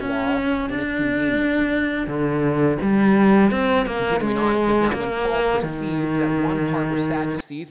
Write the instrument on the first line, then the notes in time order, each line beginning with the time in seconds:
cello
0.00 C#4
0.70 D4
2.07 D3
2.81 G3
3.50 C4
3.86 A#3
4.20 G#3
4.93 A#3
5.62 D#3